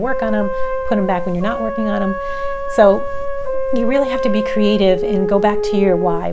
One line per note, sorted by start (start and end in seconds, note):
0.02 1.39 C5
1.39 3.45 C#5
3.45 4.83 C5
4.85 6.22 G#4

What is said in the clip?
work on them put them back when you're not working on them so you really have to be creative and go back to your why.